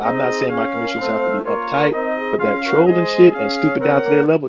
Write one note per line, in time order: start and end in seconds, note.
0.00 0.49 C4
0.00 0.48 D#4
0.00 0.71 G#4
0.00 0.48 D#5
0.48 0.95 C#4
0.48 1.00 C#4
0.48 1.43 F5
0.73 0.96 A#4
0.98 1.46 A3
0.98 1.44 C4
0.98 1.44 C5
1.44 1.93 A#3
1.44 1.92 F4
1.44 2.14 A#4
1.44 1.91 C#5
1.91 2.38 C4
1.91 2.38 D#4
1.91 2.39 D#5
2.16 2.63 G#4
2.38 2.86 C#4
2.38 2.62 F4
2.38 2.85 F5
2.65 2.87 F#4
2.65 2.88 A#4
2.85 3.33 G#3
2.85 3.79 G#4
2.85 3.34 C5
2.85 3.32 D#5
3.33 3.79 C#4
3.33 4.26 C#5
3.33 3.80 F5
3.79 4.02 C4
3.79 4.26 A#4
3.79 4.26 F#5
4.04 4.26 A#3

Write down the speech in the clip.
I'm not saying my commissioners have to be uptight, but that trolling shit and stooping down to their level.